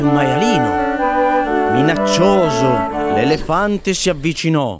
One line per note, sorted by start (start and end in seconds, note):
0.00 0.72 D4
0.00 2.40 D4
0.00 0.96 A4
0.00 0.97 F#5
0.76 1.00 C#4
0.96 1.43 B3
0.96 1.44 B4
0.96 1.45 G5
1.43 1.91 A3
1.43 1.92 F#4
1.43 1.93 F#5
1.93 2.41 G3
1.93 2.42 B4
1.93 2.89 E5
2.41 2.89 A3
2.41 2.90 C#4
2.41 3.38 A4
2.90 3.38 D3
2.90 3.38 A3
2.90 3.38 F#5